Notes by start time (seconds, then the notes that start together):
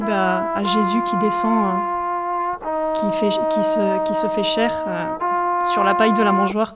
0.00 E4
0.63 F4
2.64 D#4
5.20 F4